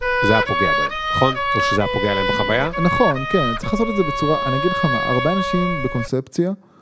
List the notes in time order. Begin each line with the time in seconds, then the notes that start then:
0.01 B4
0.45 C#5
0.89 D#5
1.35 C#5
1.79 B4
2.72 C#5
3.14 D#5
3.62 C#5